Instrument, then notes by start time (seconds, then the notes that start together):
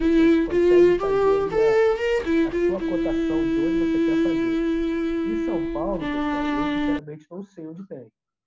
viola
0.00 E4
0.50 F4
0.99 G4
1.51 A4
1.98 A#4
2.25 E4
2.52 F4
2.80 E4
6.00 D4